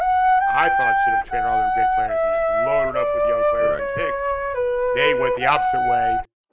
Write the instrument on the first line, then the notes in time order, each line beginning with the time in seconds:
flute
0.00 F#5
0.40 G5
1.28 F#5
2.08 E5
2.93 D5
3.77 C#5
4.54 B4
5.38 F#5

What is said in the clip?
I thought should have traded all their great players and just loaded up with young players and picks, they went the opposite way.